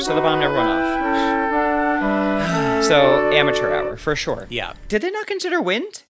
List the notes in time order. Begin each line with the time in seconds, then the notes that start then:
0.00 D#4 F#4 F#5
0.06 B4
0.51 E4 G5
0.99 C#4 A4
1.50 D4 F#5
2.00 G3 B4 E5
2.46 A3 C#4 A4
2.95 D3 F#4 D5